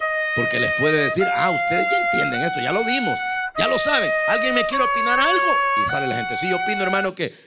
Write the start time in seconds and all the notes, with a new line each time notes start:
0.00 D#5
1.19 F5
2.32 F#5
3.55 D#5
4.71 C#5
5.88 F#5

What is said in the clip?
Porque les puede decir, ah, ustedes ya entienden esto, ya lo vimos, ya lo saben. ¿Alguien me quiere opinar algo? Y sale la gente, sí, yo opino, hermano, que...